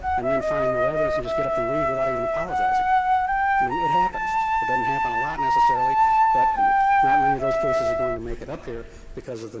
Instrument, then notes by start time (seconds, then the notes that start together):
flute
0.00 F#5
0.22 E5
0.40 D#5
1.23 E5
2.47 F#5
3.27 G5
3.69 A#5
4.12 A5
5.36 A#5
5.75 A5
6.55 G5
7.38 E5